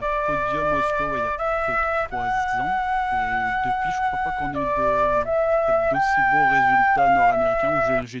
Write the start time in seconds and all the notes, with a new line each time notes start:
0.01 D5
1.38 E5
2.10 F#5
4.54 D5
5.25 E5
5.93 G5
6.97 F5
7.32 E5